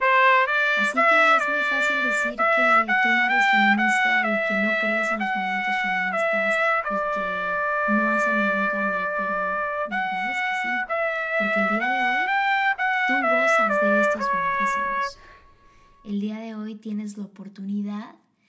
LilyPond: \new Staff \with { instrumentName = "trumpet" } { \time 4/4 \tempo 4 = 127 c''4 d''4 e''4 d''4~ | d''4 e''4 fis''4 g''4 | fis''4 e''2 fis''4~ | fis''4 e''4. d''4.~ |
d''1~ | d''4 fis''2 e''4~ | e''4 fis''4 g''4 fis''4 | e''4 d''4 cis''2 | }